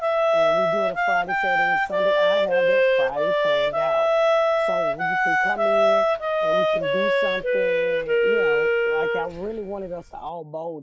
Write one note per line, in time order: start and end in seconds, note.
0.00 0.93 E5
0.94 1.25 F5
1.27 1.89 G5
1.89 2.48 D5
2.48 3.10 C5
3.15 3.72 D5
3.72 4.95 E5
4.97 5.56 F#5
5.56 6.18 E5
6.19 6.80 D#5
6.80 7.42 C#5
7.43 8.05 B4
8.06 9.29 A#4